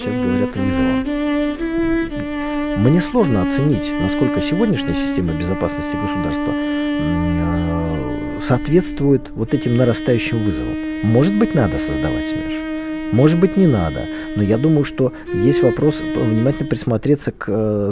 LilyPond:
\new Staff \with { instrumentName = "viola" } { \time 4/4 \tempo 4 = 114 b4 c'4 d'4 e'4 | d'2 cis'4 d'4~ | d'4 cis'4 d'2~ | d'1~ |
d'2 dis'2~ | dis'1~ | dis'1~ | dis'4 f'4 dis'2 | }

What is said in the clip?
сейчас говорят, вызовам. Мне сложно оценить, насколько сегодняшняя система безопасности государства э, соответствует вот этим нарастающим вызовам. Может быть, надо создавать СМЕРШ. Может быть, не надо. Но я думаю, что есть вопрос внимательно присмотреться к э,